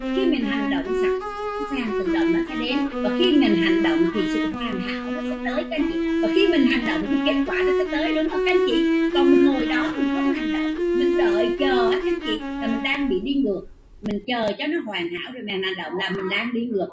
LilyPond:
\new Staff \with { instrumentName = "viola" } { \time 4/4 \tempo 4 = 145 c'4 cis'4 fis'4 gis'4~ | gis'8 fis'8 e'4 dis'8 cis'8 b4 | e'2 dis'4 b4~ | b2 e'2~ |
e'8 dis'8 cis'4 fis'4 dis'4 | fis'4 e'4 f'4 dis'4 | cis'4 dis'4 f'2 | fis'4 f'8 dis'8 cis'2 | }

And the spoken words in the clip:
Khi mình hành động sẵn sàng tự động nó sẽ đến. Và khi mình hành động thì sự hoàn hảo nó sẽ tới các anh chị. Và khi mình hành động thì kết quả nó sẽ tới đúng không các anh chị? Còn mình ngồi đó mình không hành động mình đợi chờ á các anh chị là mình đang bị đi ngược. Mình chờ cho nó hoàn hảo rồi mình hành động là mình đang đi ngược